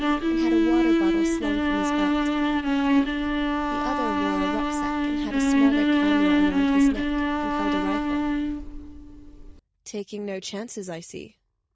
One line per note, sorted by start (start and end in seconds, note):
0.00 0.20 D4
0.21 1.41 E4
1.41 2.63 D4
2.63 3.04 C#4
3.05 5.29 D4
5.31 5.71 C#4
5.71 6.51 D4
6.51 6.92 C#4
6.96 8.59 D4